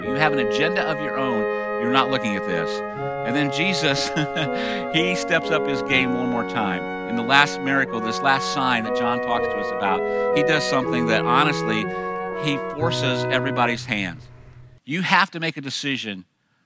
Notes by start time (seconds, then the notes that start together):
0.00 G#3 G#4 C5 D#5
2.95 C#3 C#5 F5
3.94 C#4
4.43 B3
4.93 A#3 C#4
5.40 G#3 B4
5.87 F#3 A#4 F#5
7.87 F#4 C#5
8.83 B3 B4 D#5
9.36 A#3
9.83 G#3 B3 E5
10.31 F#3 D#5
10.81 E3 G#4 C#5
11.79 F#3 F#4 A#4
12.33 E4
12.77 B2 D#4 F#4 B4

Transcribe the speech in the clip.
You have an agenda of your own. You're not looking at this. And then Jesus, he steps up his game one more time. In the last miracle, this last sign that John talks to us about, he does something that honestly, he forces everybody's hands. You have to make a decision